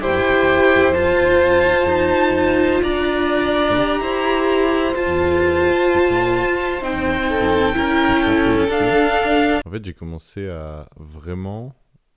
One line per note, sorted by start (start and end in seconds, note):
0.00 0.94 E4
0.00 0.94 G4
0.00 2.82 C5
0.00 0.93 G5
0.93 3.75 F4
0.93 1.87 F4
0.93 2.80 A5
1.87 2.80 D#4
2.82 4.00 D4
2.82 4.00 D5
2.82 4.93 A#5
3.76 4.93 G4
4.00 4.93 E4
4.00 7.28 C5
4.93 6.80 F4
4.93 6.81 F4
4.93 6.83 A5
6.81 7.75 C4
6.81 7.73 D#4
6.81 8.71 G5
7.28 7.75 A4
7.73 8.68 C#4
7.73 8.67 E4
7.73 8.21 A#4
8.21 9.62 A4
8.68 9.62 D4
8.68 9.62 F5